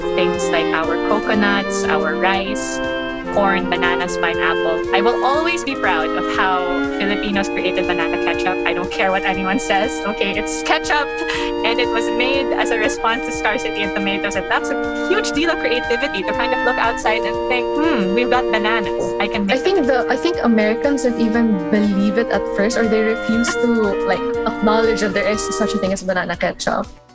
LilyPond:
<<
  \new Staff \with { instrumentName = "oboe" } { \time 4/4 \tempo 4 = 74 c''4 d''2 c''4 | a'8 ais'8 c''4 cis''4 dis''4 | f''8 fis''8 gis''2 g''4~ | g''4. gis''8 ais''4. gis''8 |
g''2 f''4 g''4 | a''4 ais''2. | g''1 | f''4. dis''8 f''4 dis''4 | }
  \new Staff \with { instrumentName = "horn" } { \time 4/4 gis'8 g'8 f'4 g'8 f'8 e'4 | f'8 g'8 a'4 ais'4 gis'4~ | gis'4 ais'2.~ | ais'1~ |
ais'1 | c''4 d''2. | ais'2. c''4~ | c''4 ais'2. | }
  \new Staff \with { instrumentName = "viola" } { \time 4/4 f'8 dis'8 d'8 c'8 ais4 c'4~ | c'4 f'2 dis'4 | cis'8 dis'8 f'2 dis'4~ | dis'2 f'2 |
dis'2 ais4 dis'4~ | dis'4 f'2. | dis'1~ | dis'4. d'16 c'16 d'4 g'4 | }
  \new Staff \with { instrumentName = "bassoon" } { \time 4/4 f4 ais8 a8 g4 c4 | f2 ais4 c'4 | cis'4 d'2 dis'4~ | dis'2 d'2 |
dis'2 d'4 dis'4 | c'4 ais2. | dis2 dis'8 d'8 c'8 ais8 | gis4 ais2 dis4 | }
>>